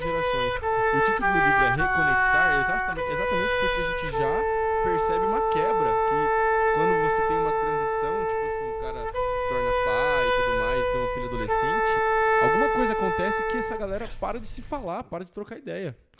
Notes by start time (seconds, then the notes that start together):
0.00 B4
0.61 A4
1.20 G4
1.78 F#4
2.96 B4
4.12 A4
9.13 B4
11.48 A4